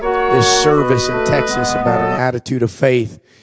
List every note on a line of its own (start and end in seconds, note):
0.00 0.73 A#3
0.00 1.47 F#4
0.00 0.74 C#5
0.00 0.76 F#5
0.75 1.11 B3
0.75 1.84 B4
0.75 2.19 D#5
1.11 1.47 A3
1.47 1.84 G#3
1.47 2.19 B3
1.84 2.19 F#3
1.84 2.19 A4